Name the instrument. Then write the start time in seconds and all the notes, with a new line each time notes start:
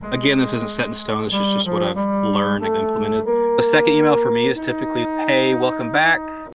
bassoon
0.01 G#3
1.31 G3
1.65 F3
1.94 G3
2.59 A3
3.24 A#3
4.54 D#4